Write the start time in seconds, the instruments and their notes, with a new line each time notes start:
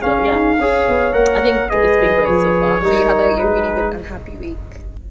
0.00 trombone C#4, tuba C#4, horn G#4, trumpet F5
0.31 tuba D#4
0.58 tuba C#4, trombone G#4, horn C#5
0.88 tuba B3
1.12 tuba A#3, trombone A#4, trumpet F#5
1.69 tuba G#3, trombone G#4, horn B4, trumpet D#5
1.99 tuba F#3
2.25 tuba F3, trumpet C#5
2.80 tuba G3, trombone D#4, horn A#4
3.38 tuba G#3, horn G#4, trumpet B4